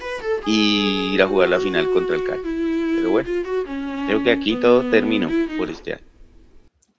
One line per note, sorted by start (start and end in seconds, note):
0.00 0.20 B4
0.21 0.41 A4
0.42 1.22 G#4
1.22 2.43 F#4
2.43 3.24 E4
3.25 3.44 F4
3.44 3.64 F#4
3.65 4.46 C#4
4.49 5.28 B3
5.28 5.48 E4
5.48 5.68 D#4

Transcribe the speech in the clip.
y ir a jugar la final contra el Cali. Pero bueno, creo que aquí todo terminó por este año.